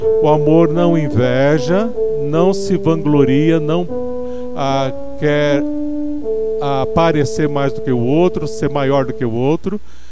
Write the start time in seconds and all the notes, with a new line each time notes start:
0.00 A3
0.75 D4
1.20 C#4
1.55 B3
1.94 A3
2.33 G3
3.10 A3
3.88 B3
4.69 C#4
5.45 D4
6.22 A3